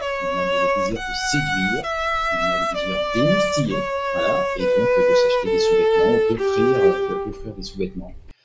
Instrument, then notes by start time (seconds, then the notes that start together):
violin
0.00 C#5
0.95 F#5
1.83 E5
2.74 D5
3.69 C#5
4.58 B4
5.45 A4
6.38 G4